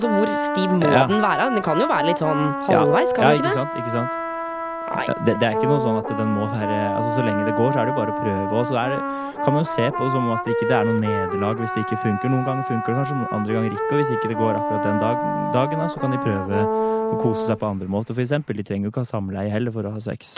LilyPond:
\new Staff \with { instrumentName = "trombone" } { \time 4/4 \tempo 4 = 109 d'4. e'8 fis'4 e'8 d'8 | cis'4 b4 e'2~ | e'2 a4 cis'4 | d'1 |
cis'4 d'8 e'8 f'4 ais'4 | a'8 g'8 fis'2.~ | fis'8 g'8 a'4 d'2~ | d'4 cis'4 a2 | }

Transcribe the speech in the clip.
Altså, hvor stiv må Ja. den være? Den kan jo være litt sånn halvveis, kan ja, den ikke det? Sant, ikke sant? Det, det er ikke noe sånn at den må være altså Så lenge det går, så er det jo bare å prøve. Og så det, kan man jo se på det som at det ikke er noe nederlag hvis det ikke funker. Noen ganger funker det kanskje, andre ganger ikke. Og hvis ikke det går akkurat den dag, dagen, da, så kan de prøve å kose seg på andre måter, eksempel. De trenger jo ikke ha samleie heller for å ha sex.